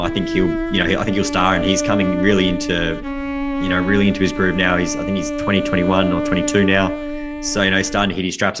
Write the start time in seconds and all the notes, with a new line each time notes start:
0.02 E4
1.03 D4
3.02 C#4
4.04 D4